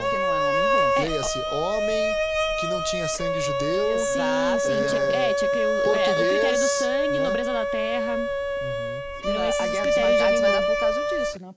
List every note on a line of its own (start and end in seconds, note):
0.00 1.05 C#5
1.07 3.18 D#5
3.18 9.22 C#5
9.22 11.33 D5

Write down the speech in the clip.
Porque não era um homem bom. Leia-se, homem que não tinha sangue judeu. Exato. Sim, sim. É, Tinha, é, tinha que o, é, o critério do sangue, né? nobreza da terra. E na- esses a Guerra dos homem vai dar por causa disso, né?